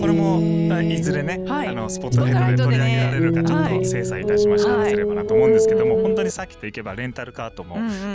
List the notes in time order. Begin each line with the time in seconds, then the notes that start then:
0.00 E3
1.03 F#3
2.11 B2
3.14 E3
3.68 F#3
4.21 G#3
5.27 A3